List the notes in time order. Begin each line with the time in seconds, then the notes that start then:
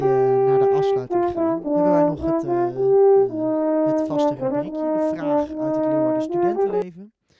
0.00 G4
1.10 F4
1.35 E4
1.64 D4
2.19 E4
2.46 F4
2.75 G4
3.29 D#4
4.09 D4
4.39 C4
4.50 D4
4.64 D#4
5.20 D4
5.47 D#4
6.28 F4
6.55 G4
6.69 G#4